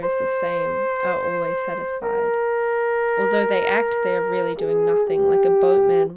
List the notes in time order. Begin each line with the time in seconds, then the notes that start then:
0.00 C5
2.02 A#4
4.58 G#4
5.07 G4